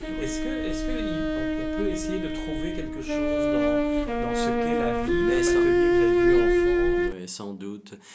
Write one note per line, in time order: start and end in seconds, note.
0.02 3.07 D#4
3.07 4.07 D4
4.07 5.08 A#3
5.08 7.11 F4